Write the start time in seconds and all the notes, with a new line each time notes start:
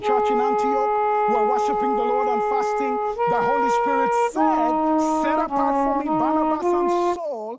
0.00 G#4
3.15 A#4
4.31 D#4
5.45 C#4
6.03 D#4
6.58 F4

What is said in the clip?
church in Antioch, were worshiping the Lord and fasting. The Holy Spirit said, Set apart for me Barnabas and Saul